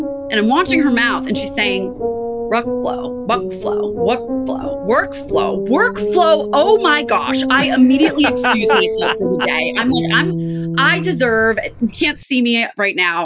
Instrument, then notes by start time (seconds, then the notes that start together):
tuba
0.00 C#4
0.66 C4
1.33 C#4
1.62 B3
1.99 A#3
2.64 B3
3.32 F#3
3.61 G#3
3.96 A#3
4.27 C4
4.62 C#4
5.29 G3
5.95 G#3
6.61 A#3
7.26 C4
7.89 C#4
8.26 B3
8.59 A3
9.20 B3
9.88 E3